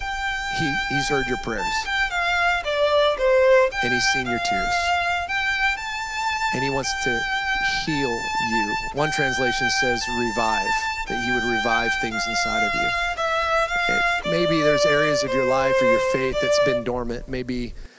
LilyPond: \new Staff \with { instrumentName = "violin" } { \time 4/4 \tempo 4 = 114 g''2. a''8 g''8 | f''4 d''4 c''4 g''4 | f''2 g''4 a''4~ | a''4 g''2 a''4~ |
a''4 g''2 a''4~ | a''4 g''2 f''4~ | f''4 e''4 f''4 d''4~ | d''4 c''2 d''4 | }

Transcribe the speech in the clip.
he, He's heard your prayers and He's seen your tears. And He wants to heal you. One translation says revive, that He would revive things inside of you. It, maybe there's areas of your life or your faith that's been dormant. Maybe